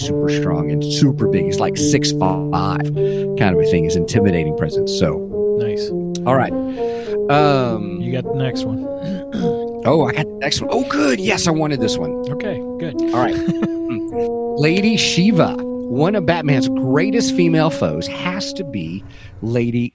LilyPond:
\new Staff \with { instrumentName = "tuba" } { \time 4/4 \tempo 4 = 102 d2 g4 d4~ | d4 g4 a4 ais4 | g4 gis4 f4 c'8 ais8 | gis8 g8 f4 ais8 c'8 cis'4 |
ais4 gis4 cis'4 fis4 | b2 e'2 | ais2 b2 | c'2 cis'2 | }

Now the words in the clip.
super strong and super big he's like six five kind of a thing his intimidating presence so Nice. all right um You got the next one. oh i got the next one. Oh, good yes i wanted this one Okay, good. All right. Lady Shiva, one of Batman's greatest female foes, has to be Lady